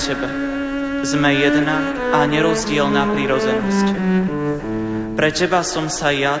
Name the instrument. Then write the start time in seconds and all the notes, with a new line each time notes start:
cello
0.00 C#4
1.30 D4
1.63 C#4
1.96 B3
2.30 A3
2.64 G#3
3.28 A3
3.61 G3
3.97 F#3
4.27 D3
4.62 A2